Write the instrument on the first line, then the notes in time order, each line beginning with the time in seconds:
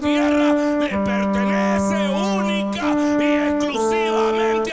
bassoon
0.00 D4
0.90 G3
2.80 D4
3.72 A3